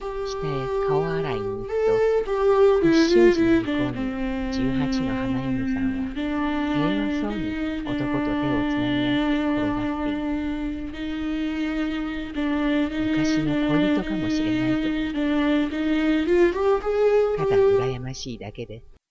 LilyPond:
\new Staff \with { instrumentName = "viola" } { \time 4/4 \tempo 4 = 107 g'2. a'4 | g'4 e'8 f'8 e'8 d'8 c'4~ | c'2. d'4~ | d'4 dis'4 d'2~ |
d'2.~ d'8 dis'8~ | dis'2 d'4 dis'4 | d'4 dis'2 d'4 | dis'4 f'8 g'8 gis'4 g'4 | }